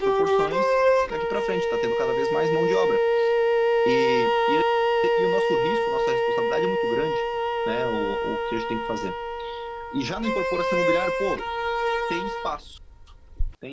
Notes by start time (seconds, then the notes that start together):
0.00 G4
0.51 C5
1.09 A#4
10.23 C5
11.38 A#4